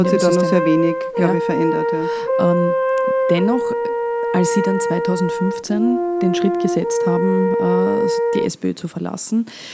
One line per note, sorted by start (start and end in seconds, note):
0.02 1.13 C5
1.13 2.26 A#4
2.26 3.37 C5
3.37 5.63 A#4
5.69 6.80 F4
6.80 8.50 A#4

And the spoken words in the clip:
hat sie da noch sehr wenig, glaube ja. ich, verändert. Ja. Ähm, dennoch als Sie dann 2015 den Schritt gesetzt haben, äh, die SPÖ zu verlassen.